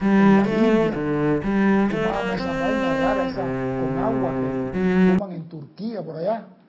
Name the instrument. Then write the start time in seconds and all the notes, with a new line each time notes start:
cello
0.01 G3
0.45 A3
0.94 D3
1.43 G3
1.91 A3
2.13 A#3
2.38 C4
3.33 C3
4.73 F#3